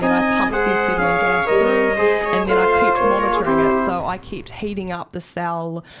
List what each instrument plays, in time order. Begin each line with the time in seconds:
0.00 tuba C4, trombone D#4, viola D#5, trumpet G#5
0.50 tuba G#3, trombone G#4, viola C5, trumpet F#5
0.98 tuba C#4, viola C#5, trumpet F5
1.45 tuba G3, trombone A#4, trumpet D#5
1.96 tuba G#3, trombone G#4, viola C5
2.24 viola C#5
2.46 tuba A3, trombone F4, viola C5, trumpet F5
2.94 tuba A#3, trumpet C#5
3.18 viola A#4
3.32 viola G#4
3.44 tuba C4, trombone E4, viola G4, trumpet C5